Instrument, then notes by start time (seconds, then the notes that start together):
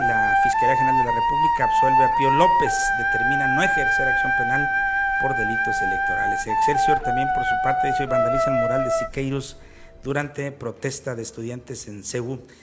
flute
0.00 G5
0.52 A5
1.06 A#5
1.60 A5
2.12 A#5
2.65 G5
6.47 A5
6.73 G5
7.02 F#5
8.06 E5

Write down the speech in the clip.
La Fiscalía General de la República absuelve a Pío López, determina no ejercer acción penal por delitos electorales. Excelsior también, por su parte, dice hoy vandaliza el mural de Siqueiros durante protesta de estudiantes en CEU.